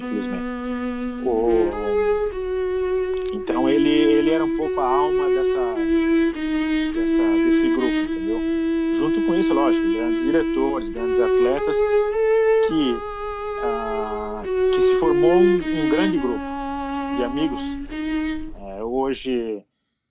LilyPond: \new Staff \with { instrumentName = "viola" } { \time 4/4 \tempo 4 = 104 b2~ b8 f8 gis'4 | fis'2 e'2 | fis'2 e'4 dis'4 | e'4. dis'8 e'2~ |
e'2. fis'4 | gis'4 a'4 gis'2~ | gis'4 fis'4 f'4 dis'4 | cis'2. dis'4 | }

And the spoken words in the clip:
infelizmente. O, então ele ele era um pouco a alma dessa dessa desse grupo, entendeu? Junto com isso, lógico, grandes diretores, grandes atletas, que, uh, que se formou um, um, grande grupo de amigos. Uh, hoje